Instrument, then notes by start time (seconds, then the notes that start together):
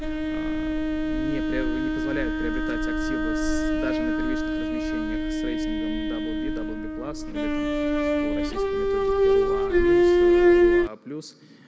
viola
0.00 D#4
7.34 D4
8.53 G4
9.71 F4